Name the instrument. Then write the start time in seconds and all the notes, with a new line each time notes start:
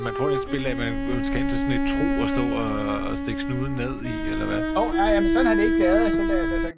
viola
0.00 G4
0.46 C#4
4.03 D#4
4.92 E4